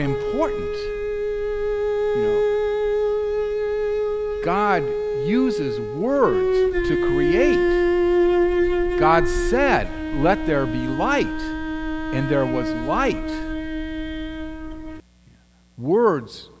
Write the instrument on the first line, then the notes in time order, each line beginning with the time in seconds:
viola
0.01 G#4
6.24 F#4
6.71 F4
9.82 D#4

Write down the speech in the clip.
important. You know, God uses words to create. God said, Let there be light, and there was light. Words